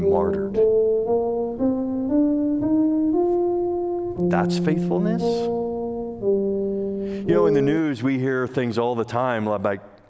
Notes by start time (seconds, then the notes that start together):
0.00 G3
0.54 A3
1.06 A#3
1.58 C4
2.09 D4
2.61 D#4
3.12 F4
4.16 F3
5.19 A#3
6.21 G3
7.27 G#3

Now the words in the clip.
martyred. That's faithfulness? You know, in the news, we hear things all the time like